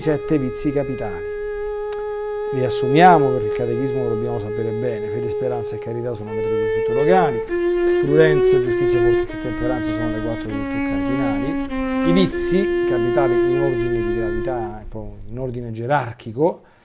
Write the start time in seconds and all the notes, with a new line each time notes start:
0.00 G#4
6.27 A4
7.48 F4
8.08 F#4
8.65 F4
9.28 D#4
10.49 C#4
11.69 C4
12.31 F4